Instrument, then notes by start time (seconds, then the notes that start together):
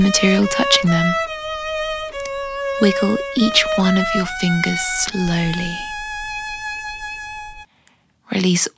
violin
0.00 D#5
0.42 C#5
0.86 E5
1.26 D#5
2.12 C#5
3.38 D#5
3.83 E5
4.24 F#5
5.11 G#5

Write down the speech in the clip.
material touching them? Wiggle each one of your fingers slowly. Release